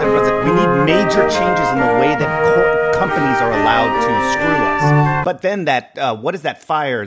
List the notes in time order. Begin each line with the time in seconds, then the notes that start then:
0.00 G#3 C4 G#4 D#5
0.43 F3 F4 C5
0.87 C4 D#4 G4 D#5
1.14 A#3
1.32 G#3 C5 F5
1.76 A#3 D4 A#4
2.18 D#3 A#3 D#5
3.07 D#4 G4 G5
3.50 D4 D#5 A5
3.71 C4 A#5
3.93 A#3 D5
4.14 C4
4.38 D4 A5
4.80 D3 F#4
5.05 C5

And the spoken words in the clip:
Everyone's like, we need major changes in the way that cor- companies are allowed to screw us. But then that uh, what is that fire?